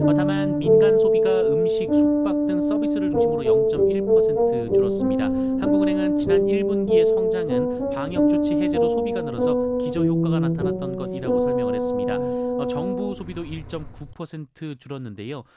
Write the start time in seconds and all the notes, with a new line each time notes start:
0.00 D4
0.64 A3
1.88 D4
3.13 A#3
3.44 A3
3.76 G3
4.06 A3
4.36 A#3
4.70 G3
4.99 C4
5.62 D4
6.25 G3
6.87 A3
7.49 B3
7.79 C#4
8.15 D4
8.74 A#3
9.37 B3
9.95 E3
10.61 F#3
11.26 B3